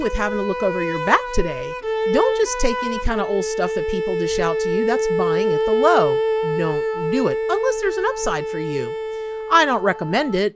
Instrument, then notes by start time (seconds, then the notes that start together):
violin
0.00 B4
1.82 A4
2.44 B4
3.08 A4